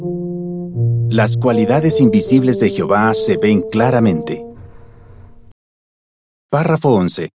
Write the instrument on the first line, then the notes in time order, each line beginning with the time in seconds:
tuba
0.00 F3
0.74 A#2
1.50 A#3
1.88 A3
2.26 G3
2.99 A3
3.76 A#3